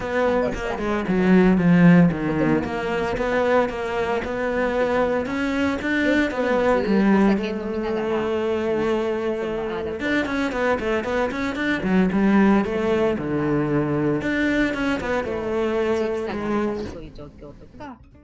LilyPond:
\new Staff \with { instrumentName = "cello" } { \time 4/4 \tempo 4 = 114 b4 ais8 gis8 fis4 f4 | dis4 ais4 b4 ais4 | b2 cis'4 d'4 | b4 g4 a2~ |
a2. d'8 cis'8 | b8 a8 b8 cis'8 d'8 fis8 g4 | a4 d2 d'4 | cis'8 b8 a2 gis4 | }